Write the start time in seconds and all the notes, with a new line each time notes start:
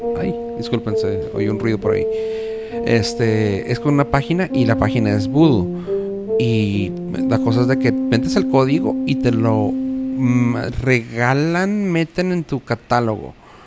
0.00 A#3
0.88 A3
1.33 G3
1.82 A3
2.70 A#3
4.49 C4
5.40 F3
5.85 G3
6.26 A3
6.73 F3
7.15 C4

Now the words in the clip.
Ay, discúlpense, oí un ruido por ahí. Este, es con una página y la página es Voodoo. Y la cosa es de que metes el código y te lo mm, regalan, meten en tu catálogo.